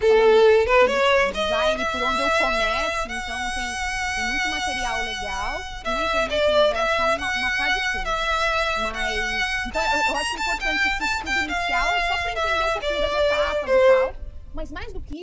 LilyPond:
\new Staff \with { instrumentName = "violin" } { \time 4/4 \tempo 4 = 136 a'4. b'8 cis''4 dis''4 | e''2. fis''4~ | fis''1~ | fis''4~ fis''16 e''4 d''4 e''8.~ |
e''16 fis''2 e''4.~ e''16~ | e''16 fis''4.~ fis''16 a''4 ais''8 a''8 | g''4 a''8 g''8 f''2 | e''4 d''2 c''4 | }